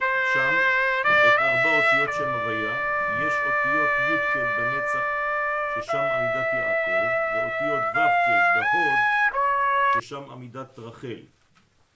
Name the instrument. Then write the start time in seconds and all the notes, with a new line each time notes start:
trumpet
0.01 C5
1.03 D5
1.37 E5
2.07 D5
5.88 E5
7.93 F5
8.61 G#5
9.33 C#5